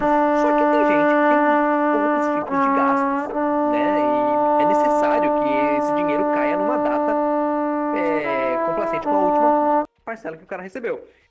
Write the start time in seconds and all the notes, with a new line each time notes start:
0.00 D4
2.47 C#4
3.30 D4
8.23 E4
9.04 D4